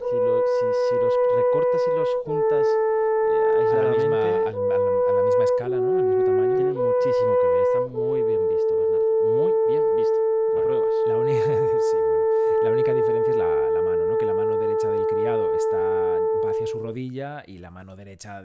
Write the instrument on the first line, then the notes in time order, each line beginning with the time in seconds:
horn
0.00 B4
2.26 A4
4.53 B4
5.63 F#4
6.75 B4
7.93 A4